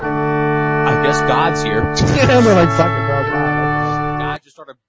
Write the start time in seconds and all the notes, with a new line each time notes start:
0.00 D3 A3 F#4 D5
2.17 A2 C#4 A4 E5
3.26 D3 F#4 D5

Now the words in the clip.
I guess God's here. they're like, fuck it, bro. God, okay. God just started.